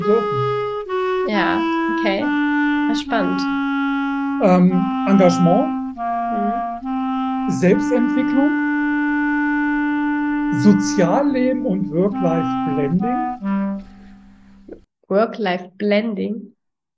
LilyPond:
\new Staff \with { instrumentName = "clarinet" } { \time 4/4 \tempo 4 = 139 gis'2 fis'4 e'4~ | e'4 d'2 cis'4~ | cis'2~ cis'8. c'4~ c'16~ | c'4.~ c'16 ais2 c'16~ |
c'4.~ c'16 d'2~ d'16~ | d'1~ | d'1 | c'2 b4 g4 | }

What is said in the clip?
dürfen. Ja, okay. Das spannend. Ähm, Engagement, mhm. Selbstentwicklung, Sozialleben und Work-Life-Blending. Work-Life-Blending.